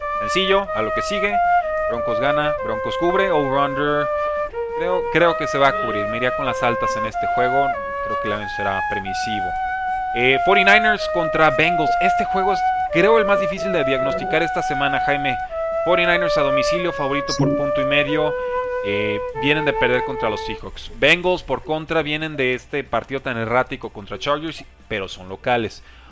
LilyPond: \new Staff \with { instrumentName = "flute" } { \time 4/4 \tempo 4 = 93 d''4 dis''4 f''8 dis''8 d''4 | c''2 d''4 ais'4 | dis''2 c''4 f''4 | cis''4 gis''4 fis''2 |
f''4 dis''4 f''4 fis''4 | d''4 e''4 fis''2 | e''4 d''4 cis''4 d''4 | b'2 a'2 | }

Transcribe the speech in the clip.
Sencillo, a lo que sigue. Broncos gana, Broncos cubre, over-under. Creo, creo que se va a cubrir. Me iría con las altas en este juego. Creo que la será permisivo. Eh, 49ers contra Bengals. Este juego es, creo, el más difícil de diagnosticar esta semana, Jaime. 49ers a domicilio, favorito por punto y medio. Eh, vienen de perder contra los Seahawks. Bengals, por contra, vienen de este partido tan errático contra Chargers, pero son locales.